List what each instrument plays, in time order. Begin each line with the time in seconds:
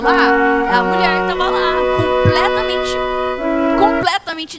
0.00 bassoon A#3, clarinet C#4, oboe F#4, flute F#5
0.64 bassoon F#3, clarinet F#4, oboe A#4
1.34 bassoon B3, oboe B4, flute D#5
3.37 bassoon C#4, clarinet E4, flute E5
3.72 oboe A#4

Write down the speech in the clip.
lá, a mulher estava lá, completamente, completamente